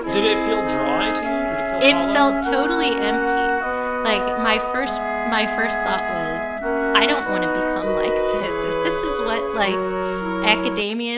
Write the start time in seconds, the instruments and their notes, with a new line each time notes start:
0.00 bassoon C4, clarinet E4, oboe G#4, flute D#5
0.62 clarinet D#4
1.21 clarinet C#4, bassoon C#4, flute E5
2.41 bassoon A#3, oboe F#4, flute F#5
3.61 bassoon B3, clarinet B3, flute D#5
4.82 bassoon G#3, oboe G#4, flute E5
6.60 bassoon A#3, clarinet C#4, oboe F#4
7.23 bassoon B3, clarinet D#4, flute D#5
7.81 bassoon D#3, clarinet F#4, oboe B4
8.40 bassoon E3, clarinet G#4, flute C#5
9.03 bassoon C#3
9.62 bassoon F#3, clarinet F#4, oboe A#4
10.20 clarinet E4